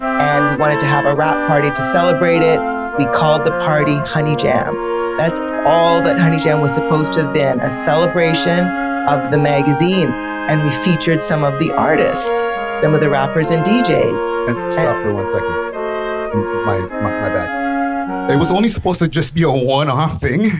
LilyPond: <<
  \new Staff \with { instrumentName = "flute" } { \time 4/4 \tempo 4 = 103 e''8 d''8 c''4 d''4 e''4 | f''4 d''4 c''4 ais'8 c''8 | cis''4 dis''4 f''2 | dis''2 f''2 |
g''4 gis''2 dis''4 | f''2 dis''4 f''4 | cis''4 c''4 cis''4 dis''4 | cis''4 dis''4 f''4 fis''4 | }
  \new Staff \with { instrumentName = "oboe" } { \time 4/4 g'4 a'4 g'2 | f'1 | ais'4. gis'4. ais'4~ | ais'4 gis'2. |
ais'4 c''2. | cis''2. c''4 | ais'4 a'4 ais'4 c''4 | ais'4 gis'2 ais'4 | }
  \new Staff \with { instrumentName = "clarinet" } { \time 4/4 c'8 d'8 e'4 d'4 c'4~ | c'4 ais4. a8 ais4 | f'4 dis'4 cis'2~ | cis'4 c'4 cis'2~ |
cis'4 dis'2 gis'4~ | gis'4 ais'2 f'4~ | f'2. fis'4 | f'4 dis'4 cis'2 | }
  \new Staff \with { instrumentName = "bassoon" } { \time 4/4 c'8 b8 a4 b4 c'4 | a4 ais4 f4 ais,4 | ais4 c'4 cis'4 ais4 | fis4 gis4 cis4 cis'8 c'8 |
ais4 gis2. | cis'8 c'8 ais8 gis8 g4 a4 | ais4 f4 ais4 a4 | ais4 c'4 cis'4 fis4 | }
>>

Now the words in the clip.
and we wanted to have a rap party to celebrate it. We called the party Honey Jam. That's all that Honey Jam was supposed to have been a celebration of the magazine. And we featured some of the artists, some of the rappers and DJs. And stop for one second. My, my my bad. It was only supposed to just be a one-off thing.